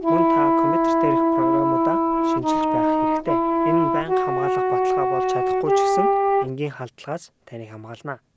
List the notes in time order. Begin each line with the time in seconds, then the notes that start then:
0.00 E4
2.40 D#4
3.22 E4
4.04 F#4
5.64 G4